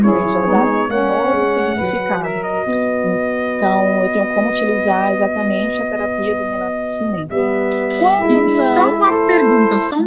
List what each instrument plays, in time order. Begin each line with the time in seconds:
0.00 tuba C#4, saxophone E4 G#4, trumpet C#5
0.44 tuba B3, saxophone D#4
0.88 tuba A#3, saxophone C#4 C#5, trumpet F#5
1.31 tuba G#3
1.75 tuba F#3, saxophone F#4 B4
2.22 saxophone A#4, trumpet E5
2.43 trumpet D#5
2.65 tuba B3, saxophone B4
7.28 tuba G3, saxophone B3, trumpet E5
8.16 tuba G#3, saxophone E4
9.05 tuba A3, saxophone A4, trumpet C5